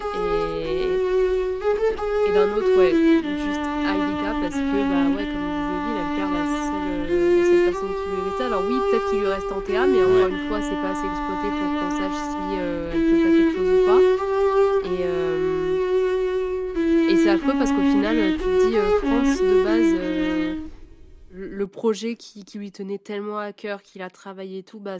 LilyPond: \new Staff \with { instrumentName = "viola" } { \time 4/4 \tempo 4 = 93 gis'4 fis'4. gis'16 a'16 gis'4 | fis'8 e'8 d'2 cis'4 | d'2. f'4 | g'2. fis'4 |
d'1 | e'4 fis'4 g'4 fis'4~ | fis'2 e'4 cis'4 | dis'8 fis'8 gis'8 cis'8 fis'8 e'8 dis'4 | }